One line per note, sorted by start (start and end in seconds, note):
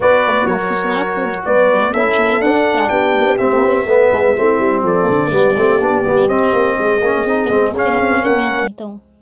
0.00 0.45 B3
0.00 1.94 F#4
0.00 0.47 B4
0.00 0.46 D5
0.45 1.41 F#3
0.45 1.44 A#4
0.45 1.43 C#5
1.45 1.93 B3
1.45 1.92 B4
1.45 1.93 D5
1.92 2.40 C#4
1.92 2.43 E4
1.92 2.89 A4
1.92 2.41 E5
2.40 2.88 D4
2.40 3.38 D4
2.40 2.88 F#5
2.88 3.39 B3
2.88 3.87 G4
2.88 3.37 G5
3.37 3.86 C4
3.37 3.64 C4
3.37 4.83 E5
3.64 3.85 B3
3.85 4.09 A3
3.85 4.36 B3
3.85 4.35 B4
4.11 4.36 G#3
4.36 4.58 A3
4.36 5.30 C4
4.36 4.83 E4
4.58 4.83 G3
4.83 5.07 F3
4.83 5.31 A4
4.83 6.28 D5
5.09 5.31 D3
5.30 5.55 G3
5.30 5.54 B3
5.30 6.78 G4
5.56 5.80 A3
5.56 5.80 C4
5.80 6.05 B3
5.80 6.04 D4
6.04 6.27 G3
6.04 6.28 B3
6.27 6.51 C4
6.27 7.01 C4
6.27 7.73 D#5
6.52 6.76 A#3
6.78 7.01 G#3
6.78 8.20 G#4
7.01 7.24 A#3
7.01 7.27 C#4
7.24 7.48 C4
7.24 7.50 D#4
7.49 7.72 G#3
7.49 7.74 C4
7.72 7.96 C#4
7.72 8.68 C#4
7.72 8.24 F5
8.00 8.24 C4
8.20 8.68 A#3
8.20 8.68 A#4
8.20 8.68 F#5